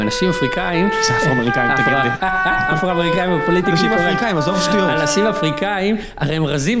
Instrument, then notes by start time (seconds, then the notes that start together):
oboe
0.00 B4
0.73 A4
1.45 G4
2.19 F#4
2.88 B4
3.26 A4
3.62 G4
4.34 D4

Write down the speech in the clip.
אנשים אפריקאים, זה אפרו-אמריקאים, תגיד לי. אפרו-אמריקאים בפוליטיקלי אנשים קורקט. אפריקאים, עזוב שטויות. אנשים אפריקאים, הרי הם רזים